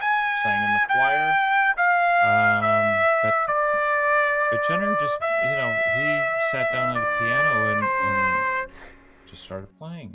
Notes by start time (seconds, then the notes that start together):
0.00 G#5
0.88 G5
1.77 F5
2.61 E5
3.47 D5
5.20 E5
6.94 D5
7.81 C5